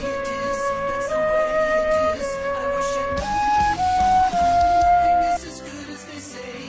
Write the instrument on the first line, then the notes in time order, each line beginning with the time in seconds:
flute
0.00 C#5
1.08 D#5
2.18 C#5
3.21 G#5
3.76 F#5
4.30 F5